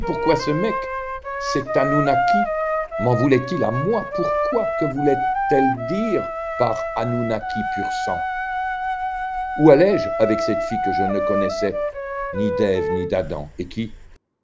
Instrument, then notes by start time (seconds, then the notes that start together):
flute
0.02 A#4
0.38 C5
1.23 C#5
1.65 D#5
2.05 F5
2.45 D#5
2.90 E5
3.08 D#5
3.29 C#5
4.11 D5
4.52 E5
4.95 F#5
5.34 G5
5.76 E5
7.39 F#5
9.87 E5
10.69 F#5
11.08 D5
11.49 E5
11.71 D5
11.93 C#5
12.33 B4
12.73 A4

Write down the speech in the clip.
Pourquoi ce mec? Cet Anunnaki? M'en voulait-il à moi? Pourquoi? Que voulait-elle dire par Anunnaki pur sang? Où allais-je avec cette fille que je ne connaissais ni d'Ève ni d'Adam et qui,